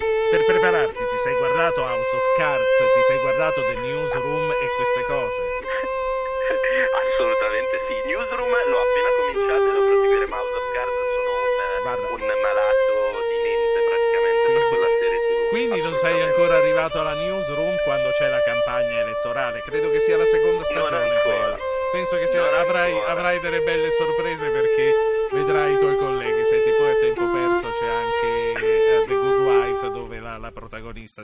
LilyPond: \new Staff \with { instrumentName = "violin" } { \time 4/4 \tempo 4 = 64 a'4 b'4 c''2 | b'2 c''2~ | c''4 b'4 g'4 b'4~ | b'4 c''4 ais'2~ |
ais'4 c''4 d''2~ | d''4 a'4 d''4 c''4~ | c''4 ais'4 a'4 g'4 | a'4 f'8 ais'4 a'8 g'4 | }